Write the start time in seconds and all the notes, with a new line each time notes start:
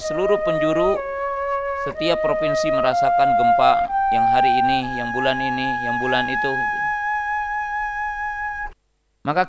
0.00 D#5
0.95 C#5
1.94 D#5
2.90 F5
3.87 G5
4.81 G#5